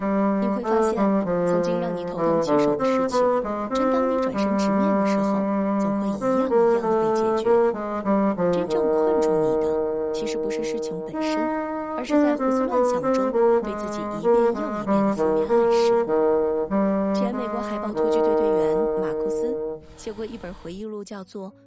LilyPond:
\new Staff \with { instrumentName = "bassoon" } { \time 4/4 \tempo 4 = 97 g4 a8 g8 f4. e8 | d8 c'8 b8 gis8 c'4 g4~ | g2 c'8 ais8 a4 | ais8 gis8 g8 f8 dis2~ |
dis2 dis'4. d'8 | c'8 b8 c'8 ais8 gis4 ais8 gis8 | g8 dis8 ais4 dis4 g4 | gis4 dis2. | }